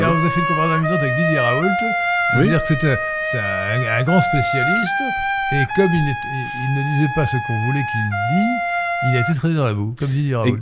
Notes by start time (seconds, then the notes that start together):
0.00 C#5
0.83 D#5
1.62 F5
2.44 D#5
4.06 F5
4.85 G5
5.68 G#5
8.11 F5